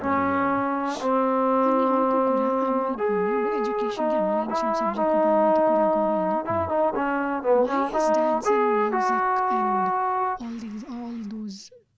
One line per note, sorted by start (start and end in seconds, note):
0.00 0.99 C#4
1.00 2.97 C4
2.97 3.96 G#4
3.96 4.46 D#4
4.49 4.96 E4
4.96 6.45 D#4
6.45 6.68 E4
6.68 6.93 D#4
6.95 7.42 C#4
7.42 7.66 B3
7.66 7.91 C#4
7.93 8.42 D#4
8.45 8.91 G#4
8.91 10.40 F#4